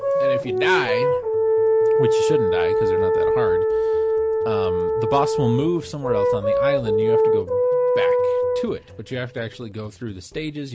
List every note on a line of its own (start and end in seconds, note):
0.00 0.41 C#5
0.45 0.85 F#4
0.85 1.22 B4
1.22 5.98 A4
6.02 6.41 B4
6.41 6.82 C#5
6.84 7.46 A4
7.47 8.71 B4